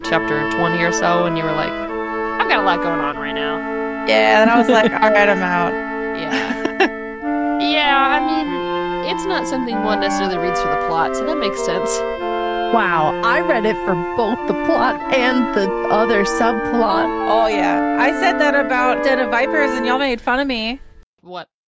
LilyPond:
<<
  \new Staff \with { instrumentName = "flute" } { \time 4/4 \tempo 4 = 96 cis''4. d''8 e''4 cis''4 | d''4 e''2.~ | e''2.~ e''8 f''8~ | f''8 g''4 a''2 g''8~ |
g''8 f''4 e''8 d''8 e''4 f''8~ | f''8 a''2.~ a''8~ | a''2 g''4 a''8 g''8 | f''4 e''4 d''4 c''4 | }
  \new Staff \with { instrumentName = "oboe" } { \time 4/4 a'2 b'4 a'4~ | a'8 gis'8 a'2.~ | a'1~ | a'8 c''2. b'8 |
cis''8 d''4 c''2~ c''8~ | c''2. d''4 | e''4 d''2 cis''4 | a'2 gis'4 a'4 | }
  \new Staff \with { instrumentName = "clarinet" } { \time 4/4 e'1 | d'4 cis'2.~ | cis'2.~ cis'8 d'8~ | d'8 e'4 f'4 e'4 d'8~ |
d'8 g'2. f'8~ | f'1 | e'4 f'4 e'8 d'8 e'4 | d'2. e'4 | }
  \new Staff \with { instrumentName = "bassoon" } { \time 4/4 a,4 a4 gis4 a4 | b4 a2.~ | a2.~ a8 d'8~ | d'8 c'4 f2 g8~ |
g8 b4 c'4 ais4 a8~ | a8 f4. f'4 d'4 | cis'4 ais2 a4 | d'4 c'4 b4 a4 | }
>>